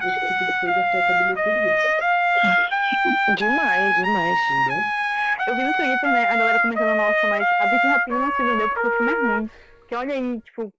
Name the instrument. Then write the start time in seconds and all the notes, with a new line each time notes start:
trumpet
0.00 F#5
0.67 F5
1.35 D#5
2.00 F5
2.70 G5
3.40 G#5
4.03 A#5
4.69 G#5
5.38 F#5
6.04 F5
6.75 D#5
7.39 F5
8.10 C#5
8.76 A#4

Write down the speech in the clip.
esse tipo de coisa afeta a bilheteria. Demais, demais. Entendeu? Eu vi no Twitter, né, a galera comentando, nossa, mas a Betty Rapina não se vendeu porque o filme é ruim. Porque olha aí, tipo,